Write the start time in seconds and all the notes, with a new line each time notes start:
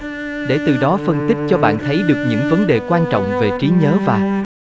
0.00 D4
0.90 D3
1.80 D4
2.72 B3
3.60 G3